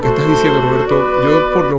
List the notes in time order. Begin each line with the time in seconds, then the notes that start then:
0.00 A3 F#4 A4 C5
0.86 B3 B4 D5